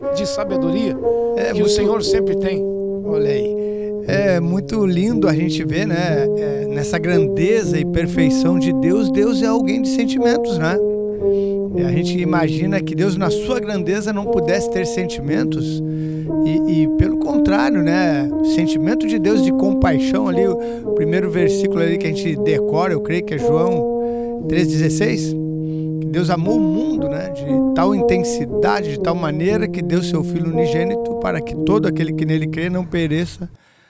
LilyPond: \new Staff \with { instrumentName = "tuba" } { \time 4/4 \tempo 4 = 59 cis'8 c'8 ais8 gis8 g4 gis4 | cis4 dis4 gis4 g8 f8 | c'2 ais8 gis8 g8 f8 | dis4 gis4 ais4 dis4 |
dis'4 d'4 dis'4 c'4 | ais8 gis8 g4 gis4 ais4 | dis2 dis'8 cis'8 c'8 ais8 | gis8 fis8 f4 ais4 dis4 | }